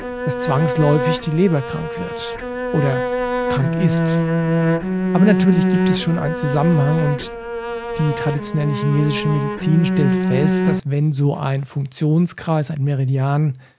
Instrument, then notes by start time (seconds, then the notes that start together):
cello
0.00 B3
1.19 A#3
2.40 B3
3.60 E3
4.81 F#3
5.98 B3
7.22 A#3
8.37 G#3
9.60 F#3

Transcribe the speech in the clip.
dass zwangsläufig die Leber krank wird oder krank ist. Aber natürlich gibt es schon einen Zusammenhang und die traditionelle chinesische Medizin stellt fest, dass wenn so ein Funktionskreis, ein Meridian